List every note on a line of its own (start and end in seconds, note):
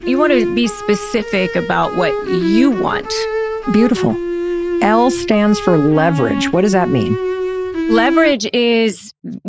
0.02 0.63 F4
0.63 1.21 G#4
1.21 1.81 A#4
1.82 2.26 G#4
2.26 2.40 F#4
2.40 2.71 E4
2.72 2.87 F#4
2.88 3.03 G#4
3.04 3.63 A4
3.63 3.93 G#4
3.93 4.09 F#4
4.10 5.30 F4
5.30 5.91 G#4
5.91 6.52 C#4
6.53 7.74 F#4
7.74 8.32 E4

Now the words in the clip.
You want to be specific about what you want. Beautiful. L stands for leverage. What does that mean? Leverage is